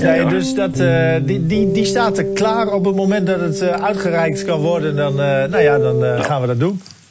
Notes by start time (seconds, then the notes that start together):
0.00 C4
0.74 C3
1.53 G3
5.50 A3